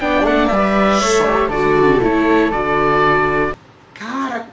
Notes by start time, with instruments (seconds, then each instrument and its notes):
0.00 cello B3, viola D4, flute D5, oboe G5
0.23 cello A3, oboe F#5
0.47 cello G3, viola B4, oboe E5
1.01 cello A3, viola A4, flute C#5
1.24 viola G4
1.47 cello D3, viola F#4, flute A4, oboe D5
2.00 cello A3, viola E4, oboe C#5
2.52 cello D3, viola F#4, oboe D5